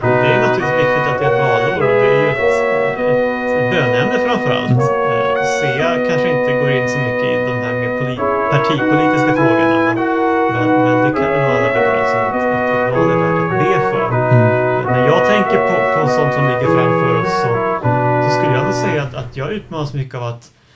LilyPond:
<<
  \new Staff \with { instrumentName = "trumpet" } { \time 4/4 \tempo 4 = 101 b'4 dis''4 fis''4 e''4~ | e''4 dis''2. | cis''4 fis''8. dis''2~ dis''16~ | dis''4.~ dis''16 cis''4 fis''4 gis''16~ |
gis''8. fis''2 e''4~ e''16~ | e''8. dis''4 cis''2 b'16~ | b'4 dis''4 e''4 dis''4 | cis''2 b'2 | }
  \new Staff \with { instrumentName = "horn" } { \time 4/4 fis'4 b'4 cis''4 b'4 | cis''4 b'2. | cis''4.~ cis''16 b'2~ b'16~ | b'4.~ b'16 gis'8 ais'8 b'4~ b'16~ |
b'8. ais'4 b'4 cis''4~ cis''16~ | cis''8. b'2 ais'4 fis'16~ | fis'4 b'4 cis''4 b'4~ | b'4 ais'4 fis'2 | }
  \new Staff \with { instrumentName = "trombone" } { \time 4/4 dis'4 fis'2 gis'4 | fis'1~ | fis'1~ | fis'4.~ fis'16 e'4 fis'4 e'16~ |
e'8. fis'2 gis'4 fis'16~ | fis'4.~ fis'16 gis'4 fis'8. e'16 dis'16~ | dis'4 fis'2. | gis'4 fis'8 e'8 d'2 | }
  \new Staff \with { instrumentName = "tuba" } { \time 4/4 b,4 b4 ais4 gis4 | ais4 b2. | ais4.~ ais16 b2~ b16~ | b4.~ b16 cis'4 dis'4 e'16~ |
e'4.~ e'16 dis'4 cis'8 b16 cis'16 ais16~ | ais8. b4 e4 fis4 b,16~ | b,4 b4 ais4 b4 | e4 fis4 b,2 | }
>>